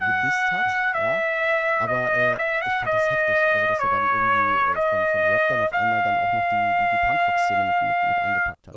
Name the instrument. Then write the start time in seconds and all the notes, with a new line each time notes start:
trumpet
0.00 F#5
0.93 E5
1.87 D#5
2.38 E5
2.61 F#5
2.85 D#5
3.79 C#5
4.75 D#5
5.72 F5